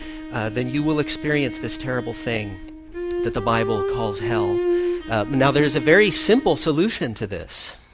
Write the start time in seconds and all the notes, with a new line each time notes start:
0.00 D#4
2.93 F4
3.36 G4
4.18 F4
5.00 D#4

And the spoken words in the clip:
uh, then you will experience this terrible thing that the Bible calls hell. Uh, now, there's a very simple solution to this,